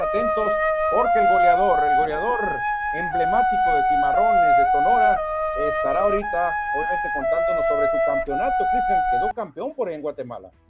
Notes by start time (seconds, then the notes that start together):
0.00 D#5
1.03 F5
1.54 F#5
2.09 G#5
3.11 F#5
4.14 F5
4.64 F#5
5.15 D#5
6.21 G#5
7.20 E5
8.28 F#5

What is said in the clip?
atentos porque el goleador, el goleador emblemático de Cimarrones de Sonora, estará ahorita, obviamente, contándonos sobre su campeonato. Cristian quedó campeón por ahí en Guatemala.